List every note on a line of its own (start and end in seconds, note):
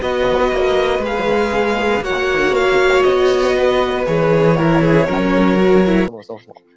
0.00 0.51 B3
0.00 1.02 F#4
0.00 2.03 B4
0.00 1.03 D#5
0.51 0.99 A#3
0.99 2.00 G#3
0.99 2.03 G#4
1.05 2.04 F5
2.00 3.02 A#3
2.00 4.06 F#4
2.00 3.56 C#5
2.00 2.54 F#5
2.54 3.02 F5
3.02 4.07 B3
3.02 4.04 D#5
3.56 4.56 B4
4.06 5.08 E3
4.06 4.56 G#4
4.06 6.08 C#5
4.56 5.07 E4
4.56 4.82 A#4
4.82 5.06 G#4
5.06 6.08 F#3
5.06 5.57 C#4
5.06 6.08 A#4
5.57 5.82 F#4
5.86 6.08 E4